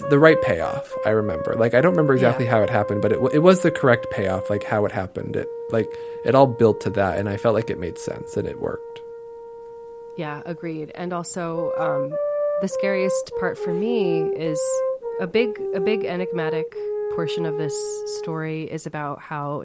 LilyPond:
\new Staff \with { instrumentName = "horn" } { \time 4/4 \tempo 4 = 104 cis''8 c''8 cis''8 c''8 cis''4 c''4~ | c''1~ | c''4 ais'2.~ | ais'1~ |
ais'1 | c''4 d''4 c''4 ais'8 gis'8 | g'4 c''4 ais'8 gis'8 g'4 | ais'4 gis'2. | }